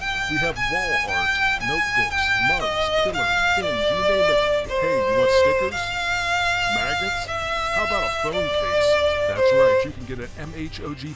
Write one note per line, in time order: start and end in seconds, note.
0.00 0.52 G5
0.56 1.07 G#5
1.07 1.59 G5
1.60 2.10 G#5
2.10 2.59 G5
2.59 3.11 D#5
3.13 3.62 F5
3.62 4.65 D5
4.69 5.71 C5
5.71 7.26 F5
7.27 8.31 E5
8.32 9.36 D5
9.36 9.87 C5